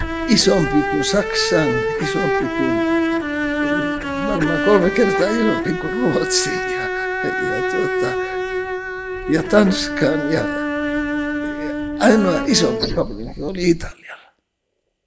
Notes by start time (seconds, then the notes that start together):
0.00 E4
0.40 G4
1.19 A4
2.02 G4
2.42 E4
3.20 D4
4.02 C#4
4.43 D4
4.82 G4
5.22 E4
5.62 F#4
9.46 E4
9.68 D4
12.08 C#4
12.49 A3